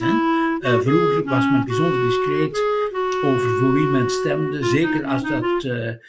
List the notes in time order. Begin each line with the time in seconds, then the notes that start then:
0.00 E4
0.61 F#4
0.84 G#4
1.23 C#4
1.67 F#4
2.50 G#4
2.91 F#4
4.59 F4
4.80 D#4
5.02 C#4
5.21 D#4
5.40 F4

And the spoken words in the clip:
Hè? Uh, vroeger was men bijzonder discreet over voor wie men stemde, zeker als dat uh,